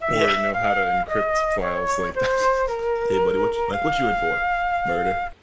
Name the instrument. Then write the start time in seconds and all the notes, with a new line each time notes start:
flute
0.00 E5
0.53 F5
1.07 D#5
1.60 C#5
2.15 C5
2.67 A#4
3.72 F5